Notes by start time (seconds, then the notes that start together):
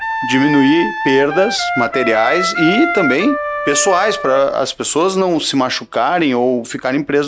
0.00 A5
1.29 G5
1.58 F5
1.91 E5
2.54 F5
3.19 D5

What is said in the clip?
diminuir perdas materiais e também pessoais, para as pessoas não se machucarem ou ficarem presas